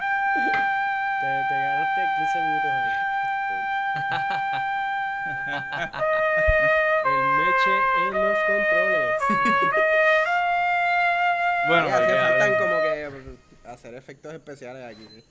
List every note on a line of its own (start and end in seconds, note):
0.00 5.95 G5
5.98 7.04 D#5
7.04 8.12 C5
8.12 9.19 D#5
9.19 9.71 C#5
9.71 10.25 D#5
10.25 11.87 F5
11.91 12.99 D#5